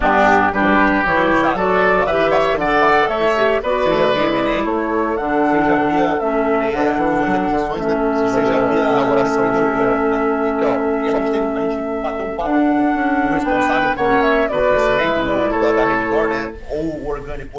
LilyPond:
<<
  \new Staff \with { instrumentName = "flute" } { \time 4/4 \tempo 4 = 116 g'4 b'4 cis''4 d''4 | e''4 fis''4 e''4 d''4~ | d''4 cis''4 fis''2 | e''4 fis''2 e''4~ |
e''1~ | e''1 | fis''2 g''4 fis''8 e''8 | d''4 e''8 d''8 cis''2 | }
  \new Staff \with { instrumentName = "oboe" } { \time 4/4 d'4 g'2 a'4 | b'8 cis''8 d''4 cis''4 b'4~ | b'4 a'2.~ | a'1~ |
a'1~ | a'1~ | a'2 b'4 cis''4 | b'2 a'2 | }
  \new Staff \with { instrumentName = "clarinet" } { \time 4/4 b4 d'4 e'4 fis'4 | g'4 a'4. g'8 fis'4 | e'2 d'2 | cis'4 d'2 cis'4~ |
cis'1~ | cis'1 | d'2. cis'4 | fis'4 e'2. | }
  \new Staff \with { instrumentName = "bassoon" } { \time 4/4 g,4 g4 e4 fis4 | e4 d4 a4 b8 a8 | gis4 a4 d2 | a4 d8 e8 fis8 d8 a4~ |
a1~ | a1 | d'4 cis'4 b4 ais4 | b8 a8 gis4 a2 | }
>>